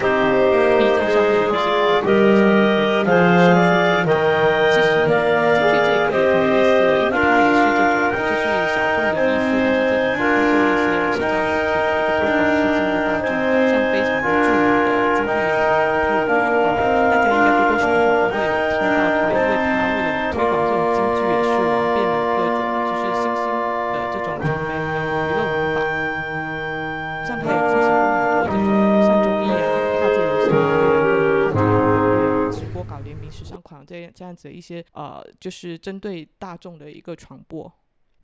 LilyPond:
<<
  \new Staff \with { instrumentName = "clarinet" } { \time 4/4 \tempo 4 = 59 c''4. d''8 dis''4 f''4 | g''4 f''4 dis''4 f''4 | g''4 gis''2 g''4~ | g''4 gis''2 g''4 |
f''2 g''4 a''4 | ais''1 | g''2. f''4 | dis''4 c''4 ais'4 gis'4 | }
  \new Staff \with { instrumentName = "clarinet" } { \time 4/4 g'4 gis'4 ais'4 c''8 d''8 | dis''4 d''4 c''4 ais'4~ | ais'4 c''4 ais'2~ | ais'4 c''4 ais'2~ |
ais'2. c''4 | d''1 | ais'1~ | ais'4. gis'4 g'8 dis'4 | }
  \new Staff \with { instrumentName = "trombone" } { \time 4/4 dis'4. f'8 g'4 gis'4 | ais'4. gis'8 g'4 f'4 | dis'2 f'4 dis'4~ | dis'2 f'4 dis'4 |
d'8 dis'8 f'8 d'8 dis'2 | f'1 | dis'2. d'4 | dis'2 cis'4 c'4 | }
  \new Staff \with { instrumentName = "double bass" } { \time 4/4 c'8 ais8 gis4 g4 f4 | dis4 ais4 c'4 d'4 | dis'4 c'4 d'4 dis'4 | d'4 c'4 d'4 dis'4 |
ais8 c'8 d'8 ais8 dis'8 d'8 c'4 | ais1 | dis2. ais4 | g4 gis4 dis4 gis,4 | }
>>